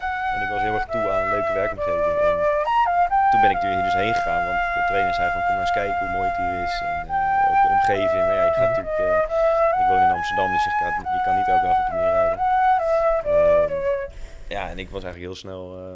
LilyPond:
\new Staff \with { instrumentName = "flute" } { \time 4/4 \tempo 4 = 136 fis''2 e''2 | d''2 ais''8 f''8 g''4 | f''1~ | f''1 |
g''2 e''2 | dis''4 e''4 fis''4 gis''4~ | gis''4 fis''2 e''4 | fis''4 e''4 d''4 cis''4 | }